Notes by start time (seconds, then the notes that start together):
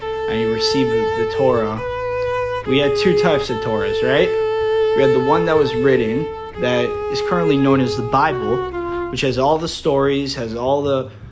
0.00 A4
1.77 B4
2.64 G#4
3.48 A4
6.54 G#4
8.28 F#4
8.72 F4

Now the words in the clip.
and he received the Torah, we had two types of Torahs, right? We had the one that was written, that is currently known as the Bible, which has all the stories, has all the